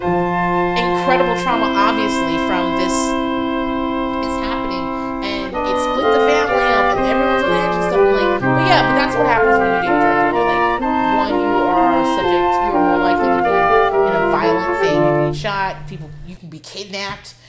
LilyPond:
<<
  \new Staff \with { instrumentName = "flute" } { \time 4/4 \tempo 4 = 125 a''2. g''4~ | g''1~ | g''1~ | g''8 f''2 dis''4 d''8~ |
d''4. c''2 f''8~ | f''4. ais''4 a''4 ais''8~ | ais''4. a''4 g''8 f''4~ | f''4 e''4 cis''4 d''4 | }
  \new Staff \with { instrumentName = "oboe" } { \time 4/4 c''1~ | c''1~ | c''2.~ c''8 dis''8~ | dis''4. d''4 c''4.~ |
c''8 b'4 g'2 f'8 | g'8 a'4 d''4 c''4 ais'8~ | ais'8 c''2 ais'4 a'8 | d''4 ais'4 a'2 | }
  \new Staff \with { instrumentName = "saxophone" } { \time 4/4 f'2. e'4~ | e'1~ | e'2.~ e'8 d'8~ | d'8 c'4 g'2 gis'8~ |
gis'8 g'8 f'8 dis'4. d'8 c'8~ | c'8 f'2 dis'4 f'8~ | f'8 c'4 f'2~ f'8 | g'4. f'8 e'8 f'16 g'16 f'4 | }
  \new Staff \with { instrumentName = "tuba" } { \time 4/4 f2. c'4~ | c'1~ | c'2.~ c'8 b8~ | b8 a4 b4 c'4 f8~ |
f8 g4 c4 c'8 ais8 a8~ | a8 d'4 ais4 c'4 d'8~ | d'8 e'4 f'4 d'4 c'8 | ais8 a8 g4 a4 d4 | }
>>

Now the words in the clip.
incredible trauma obviously from this is happening. And it split the family up and everyone's on the edge and stuff. I'm like but yeah but that's what happens when you date a drug dealer. Like one you are subject you are more likely to be in a violent thing. You can get shot. People, you can be kidnapped.